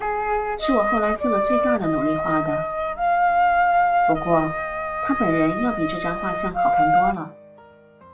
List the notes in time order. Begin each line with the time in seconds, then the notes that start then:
0.00 G#4
0.58 D#5
1.19 D5
1.80 D#5
2.95 F5
4.14 D#5
6.53 F5